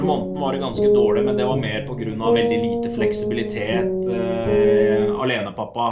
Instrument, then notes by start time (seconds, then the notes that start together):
tuba
0.00 F#3
0.76 G#3
1.50 C#3
2.23 A#3
2.97 G#3
3.70 F#3
4.45 G#3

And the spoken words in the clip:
måneden var det ganske dårlig, men det var mer pga. veldig lite fleksibilitet. Uh, alenepappa